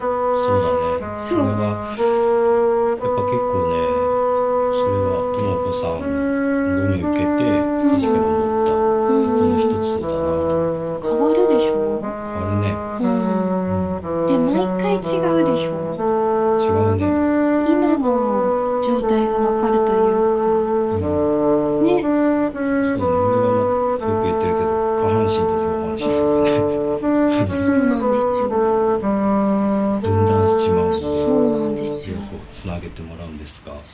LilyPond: \new Staff \with { instrumentName = "bassoon" } { \time 4/4 \tempo 4 = 60 b4 gis4 ais4 b4~ | b2 cis'4 d'4 | a2 e4 dis4 | gis4 fis4 e8 fis8 e4 |
a4 d'4 b4 a4~ | a4 d4 d'8 cis'8 b4 | a2 d4 d'8 cis'8 | b8 a8 g4 a4 d4 | }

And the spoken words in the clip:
そう。だねそうれはやっぱ結構ねそれはとも子さんロミ受けてうん確かに思った。こうんとの一つだな、変わるでしょ？変わるね、うん。うん、で毎回違うでしょ？違うね。今の状態がわかるというか。うん。ね。そうだね。俺は、ま、よく言ってるけど下半身と上半身。あ のそうなんですよ。分断しちまうんでそうなんですよ。それをこうつなげてもらうんですが。